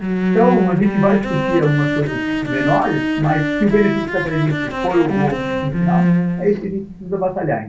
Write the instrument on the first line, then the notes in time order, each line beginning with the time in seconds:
cello
0.00 F#3
0.84 G3
1.23 C4
1.63 D4
2.06 D#4
2.45 D4
2.82 D#4
3.26 D4
3.70 E4
4.08 F4
4.29 E4
4.50 D4
4.71 C4
4.91 A#3
5.09 G3
5.30 C4
5.72 F3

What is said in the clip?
Então, a gente vai discutir algumas coisas menores, mas se o benefício catarinense for o, o objetivo final, é isso que a gente precisa batalhar.